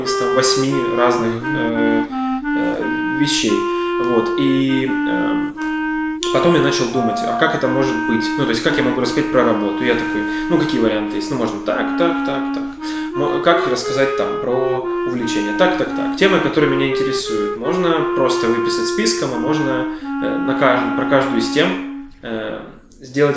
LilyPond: \new Staff \with { instrumentName = "clarinet" } { \time 4/4 \tempo 4 = 87 g'4 f'4 dis'8 d'8 c'8 d'8 | dis'4 f'4.~ f'16 dis'16 d'4 | dis'4 f'4 ais4 dis'4~ | dis'8 d'8 dis'2.~ |
dis'4 cis'4. dis'8 f'8 fis'8 | gis'4 fis'8 f'8 dis'4 cis'8 dis'8 | f'8 g'8 gis'8 fis'8 f'2 | dis'4 cis'2. | }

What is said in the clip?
из там восьми разных э, вещей. Вот. И э, Потом я начал думать, а как это может быть? Ну, то есть, как я могу рассказать про работу? Я такой, ну, какие варианты есть? Ну, можно так, так, так, так. Как рассказать там про увлечение? Так, так, так. Темы, которые меня интересуют, можно просто выписать списком, а можно э, на каждую, про каждую из тем э, сделать